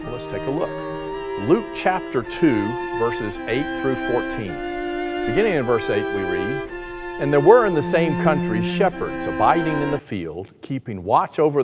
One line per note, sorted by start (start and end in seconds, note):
0.00 1.12 D#3
0.00 2.24 G4
0.00 0.56 D#5
0.00 2.22 A#5
0.59 1.13 C#5
1.12 2.23 E4
1.12 9.44 C5
2.23 3.35 F4
2.23 3.33 F4
2.23 3.33 A5
3.33 4.44 C4
3.33 4.45 E4
3.33 4.44 G5
4.45 5.55 D4
4.45 5.56 F4
4.45 5.55 F5
5.55 6.66 E4
5.55 6.69 G4
5.55 6.66 G5
6.68 7.79 F4
6.68 8.92 F4
6.68 8.90 A5
7.79 8.91 F3
8.91 9.99 C4
8.91 9.99 E4
8.91 9.99 G5
9.44 9.99 A#4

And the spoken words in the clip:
Well, let's take a look. Luke chapter 2, verses 8 through 14. Beginning in verse 8, we read, And there were in the same country shepherds abiding in the field, keeping watch over